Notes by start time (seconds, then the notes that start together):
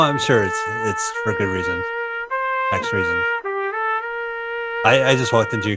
0.01 A4
1.14 A#4
2.30 C5
2.83 A#4
3.43 G4
3.72 A4
4.01 A#4